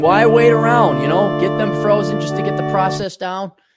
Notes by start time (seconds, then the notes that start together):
0.00 D3 A3 F4 D5
2.25 F#4